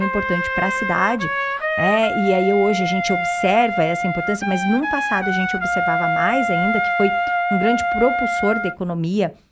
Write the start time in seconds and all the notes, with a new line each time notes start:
0.00 C5
1.18 C#5
1.60 D#5
2.02 F5
4.40 G5
4.82 G#5
5.21 F#5
5.60 F5